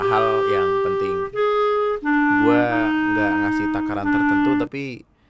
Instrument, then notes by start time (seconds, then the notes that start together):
clarinet
0.00 G4
1.32 G#4
2.02 D4
2.67 D#4
4.00 D4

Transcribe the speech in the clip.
hal yang penting. Gue nggak ngasih takaran tertentu tapi